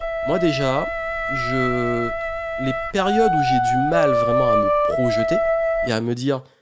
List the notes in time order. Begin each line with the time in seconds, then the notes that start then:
0.00 E5
2.94 F#5
3.92 D5
4.90 E5